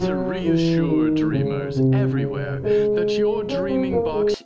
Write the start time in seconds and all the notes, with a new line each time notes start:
0.00 F#3
0.43 E3
0.87 D#3
1.32 C#3
1.75 C3
2.15 C#3
2.63 G#3
3.48 C#4
3.69 C4
3.92 A#3
4.12 G#3